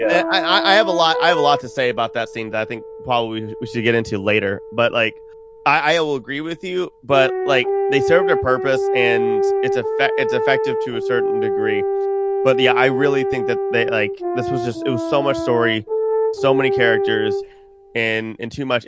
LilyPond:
\new Staff \with { instrumentName = "horn" } { \time 4/4 \tempo 4 = 110 e'2 b'4 a'4~ | a'1~ | a'1~ | a'4 fis'4 g'4. fis'8 |
g'2 a'2 | g'1~ | g'2 f'4 e'4~ | e'4 a'4 g'2 | }